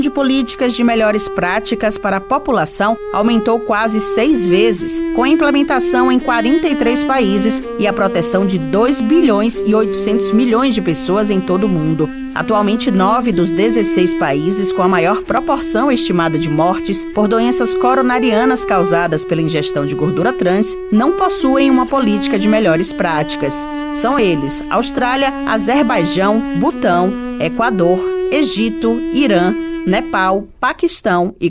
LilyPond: \new Staff \with { instrumentName = "viola" } { \time 4/4 \tempo 4 = 63 g'2. gis'4 | g'8 f'8 e'4 f'8 dis'8 d'8 c'8 | ais4 c'4 g4 c'4~ | c'4 b4 e'4 fis'4 |
e'2 fis'4 a'8 g'8 | fis'2 g'8 e'8 cis'8 d'16 e'16 | d'2 cis'4 d'8 cis'8 | b4 fis'4 e'2 | }